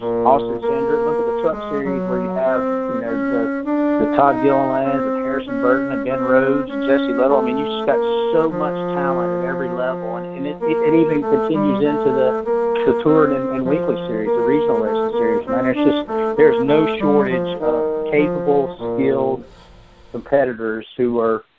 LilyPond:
\new Staff \with { instrumentName = "bassoon" } { \time 4/4 \tempo 4 = 99 ais,4 ais4. gis8 fis4 | c'4 cis'4 d'4 dis'4 | c'4 cis'4 c'4 cis'4 | a4 ais4 f2~ |
f4. ais4 a8 g8 a8~ | a8 ais4 c'4 f4 ais8~ | ais8 a8 ais8 c'8 d'8 a8 ais8 a8 | g8 f8 dis4 f4 ais,4 | }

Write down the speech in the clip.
Austin Cindric. Look at the Truck Series, where you have you know the the Todd Gillilands and Harrison Burton and Ben Rhodes and Jesse Little. I mean, you just got so much talent at every level, and and it it, it even continues into the the tour and, and weekly series, the regional racing series. Man, it's just there's no shortage of capable, skilled competitors who are